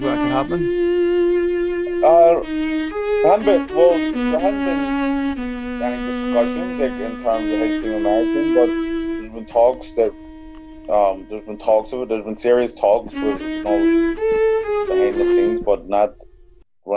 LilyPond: \new Staff \with { instrumentName = "viola" } { \time 4/4 \tempo 4 = 123 d'4 f'2.~ | f'4 dis'4 gis'4 cis'8 fis'8 | dis'8 b8 cis'2 b4~ | b2. dis'4 |
e'2. dis'4~ | dis'1~ | dis'2. cis'8 dis'8 | e'4 a'4 gis'8 fis'8 f'4 | }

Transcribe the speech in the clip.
where that could happen? Uh, there haven't been. Well, there hasn't been any discussions like in terms of his team team, but there's been talks that um, there's been talks of it. There's been serious talks with you know behind the scenes, but not we're